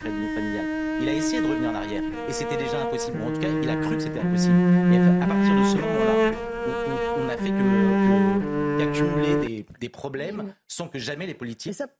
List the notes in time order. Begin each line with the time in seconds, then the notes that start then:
0.01 D#4
2.12 A#3
3.13 D#3
4.22 F3
5.23 G3
5.80 A3
6.33 A#3
7.38 G3
8.40 D3